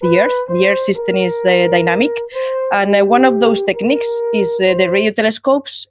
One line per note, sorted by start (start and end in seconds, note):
0.01 0.47 B4
0.47 0.93 C5
0.94 2.32 A#4
2.32 2.78 C5
2.79 3.72 G4
3.73 4.65 A#4
4.65 5.11 C5